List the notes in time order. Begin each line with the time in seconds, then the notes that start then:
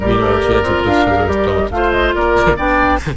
0.00 G3 G4 A#4 D5
0.21 A3
0.42 A#3
0.62 C4 F4
0.85 D4 F5
1.07 G4
1.16 G#4
1.27 G3 G4 D5
1.47 D#5
1.70 A3 F4 C5 F5
1.91 D#5
2.14 A#3 A#4 D5
2.56 B3 D4 D5 G5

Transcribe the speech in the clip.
minu jaoks üheksakümmend protsenti sellest raamatust